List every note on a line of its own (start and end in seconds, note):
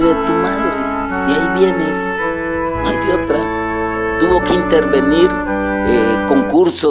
0.00 0.53 A3
0.00 2.16 C#4
0.00 1.08 E4
0.00 2.17 A4
0.53 1.08 G#3
1.08 2.17 F#3
1.08 1.61 F#4
1.61 2.70 A4
2.17 3.25 E3
2.17 4.37 E4
2.17 3.26 B4
2.75 3.27 G#4
3.25 4.35 A3
3.25 5.45 A4
3.25 4.36 C#5
4.35 5.44 F#3
4.35 6.54 D4
4.35 5.45 D5
5.45 6.54 G3
5.45 6.54 G4
5.45 6.54 B4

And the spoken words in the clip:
de tu madre. De ahí vienes. No hay de otra. Tuvo que intervenir eh, concurso